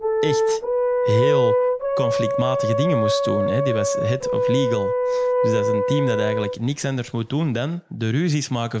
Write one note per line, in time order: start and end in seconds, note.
0.00 0.60 A4
0.62 1.80 B4
1.80 4.20 C#5
4.21 6.61 B4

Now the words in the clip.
echt heel conflictmatige dingen moest doen. Hè. Die was head of legal. Dus dat is een team dat eigenlijk niks anders moet doen dan de ruzies maken